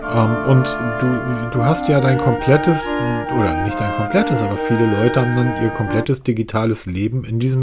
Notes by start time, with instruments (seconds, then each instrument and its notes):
0.00 bassoon D3, clarinet A3, oboe F4, flute D5
1.50 clarinet A#3, bassoon D4, flute F5
1.75 clarinet C4
1.96 bassoon A#3, clarinet D4, oboe A#4
2.38 bassoon D#4, clarinet D#4, flute G5
2.80 bassoon D4, clarinet F4, flute G#5
3.24 clarinet D#4, bassoon D#4, flute G5
3.67 bassoon G#3, oboe C5, flute F5
4.09 bassoon A#3, clarinet D4, oboe A#4
4.53 bassoon D#3, clarinet D#4, flute G5
5.42 bassoon D#4
5.85 bassoon D4, clarinet F4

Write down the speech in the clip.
Ähm, und du, du hast ja dein komplettes, oder nicht dein komplettes, aber viele Leute haben dann ihr komplettes digitales Leben in diesem